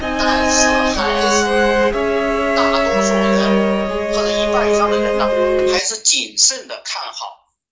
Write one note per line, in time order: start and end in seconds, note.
0.00 0.96 C4
0.00 0.97 D#4
0.00 0.96 D#5
0.00 0.95 G#5
0.95 1.93 G#3
0.95 2.90 G#4
0.95 1.44 C#5
0.95 1.91 F#5
1.45 1.93 C5
1.93 2.90 C#4
1.93 4.83 C#5
1.93 3.38 E5
2.90 3.87 G3
2.90 3.86 A#4
3.38 5.79 D#5
3.87 5.79 G#3
3.87 5.32 G#4
4.85 5.79 C5
5.32 5.79 F#4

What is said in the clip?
但是还是大多数人或者一半以上的人呢，还是谨慎的看好。